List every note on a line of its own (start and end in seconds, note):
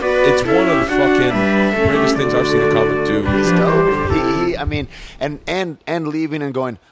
0.00 0.44 B3
0.00 0.43 F#4
0.00 0.44 B4
0.00 0.44 D5
0.43 0.87 C#4
0.43 0.86 E4
0.43 0.66 A4
0.43 0.87 E5
0.67 0.88 G4
0.87 1.30 D4
0.87 1.75 D4
0.87 1.30 F#4
0.87 1.29 F#5
1.29 1.73 G3
1.29 1.72 B4
1.29 2.14 E5
1.72 2.16 A3
1.72 2.18 C#4
1.72 1.93 A4
1.93 2.15 G4
2.14 3.23 D3
2.14 3.23 A3
2.14 3.25 F#4
2.14 3.21 D5
3.23 3.44 G3
3.23 3.64 D4
3.23 4.53 G4
3.23 3.66 B4
3.44 3.65 F3
3.64 3.86 E3
3.64 4.07 G3
3.64 4.09 C5
3.90 4.10 D3
4.09 4.53 C3
4.09 4.54 E4
4.09 4.52 A4